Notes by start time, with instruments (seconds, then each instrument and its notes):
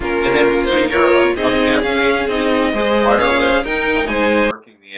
0.00 cello A#3, viola C#4, violin F4 A#4
0.65 viola D#4, violin C5
0.88 viola F4, violin A#4 C#5
1.35 cello C4, viola D#4, violin G#4 D#5
1.82 viola C#4, cello C#4, violin F5
2.28 cello C4, viola D#4, violin D#5
2.73 cello G#3, viola G#4, violin C5
3.18 cello C#4, violin C#5 F5
3.40 violin C5
3.63 cello D#4, viola D#4, violin A#4 G5
4.07 cello G#3, violin C5 G#5